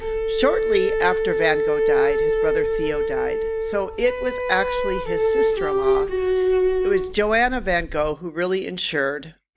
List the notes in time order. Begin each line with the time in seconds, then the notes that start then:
0.00 A4
4.07 B4
5.06 A4
5.56 G4
6.08 F#4